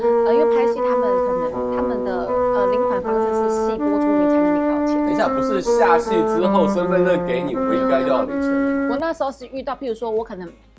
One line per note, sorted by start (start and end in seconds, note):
0.00 0.75 A#3
0.75 1.50 B3
1.51 2.25 B2
2.25 3.00 B3
3.03 3.77 A3
3.77 5.23 D4
5.23 5.61 C4
5.65 6.02 A#3
6.04 6.40 A3
6.40 6.76 G3
6.76 7.51 F3
7.52 8.26 C4
8.26 9.00 C#4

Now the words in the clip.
呃，因为拍戏，他们可能他们的呃领款方式是戏播出你才能领到钱。等一下，不是下戏之后身份证给你，我应该就要领钱了吗？我那时候是遇到，譬如说我可能